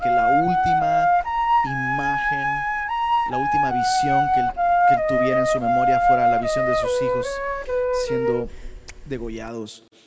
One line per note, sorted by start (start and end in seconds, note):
0.00 0.41 F5
0.41 0.80 F#5
0.80 1.22 F5
1.24 1.65 A#5
1.65 2.88 G#5
2.88 3.29 A#5
3.30 3.68 G#5
3.68 4.51 F#5
4.56 4.97 F5
4.97 5.59 D#5
5.60 6.42 F5
6.42 6.83 D#5
6.83 7.23 B4
7.23 7.64 C#5
7.67 8.06 B4
8.06 8.47 A#4